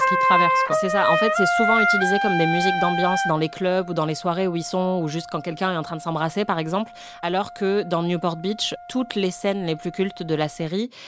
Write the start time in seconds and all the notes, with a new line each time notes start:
0.00 C5
0.69 D#5
1.34 F5
2.00 G5
3.32 F5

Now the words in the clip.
ce qu'ils traversent quoi. C'est ça. En fait, c'est souvent utilisé comme des musiques d'ambiance dans les clubs ou dans les soirées où ils sont, ou juste quand quelqu'un est en train de s'embrasser, par exemple. Alors que dans Newport Beach, toutes les scènes les plus cultes de la série,